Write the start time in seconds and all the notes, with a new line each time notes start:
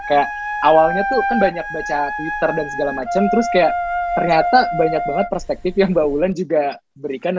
0.00 G#5
0.74 G5
1.51 G#5
3.04 F5